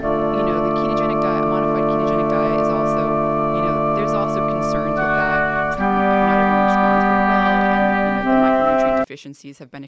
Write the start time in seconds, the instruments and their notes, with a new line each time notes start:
0.00 bassoon D3, clarinet A3, oboe F4, flute D5
4.94 oboe F#4
5.78 bassoon G3, clarinet B3, oboe G4
8.22 clarinet C4, bassoon C4, flute E5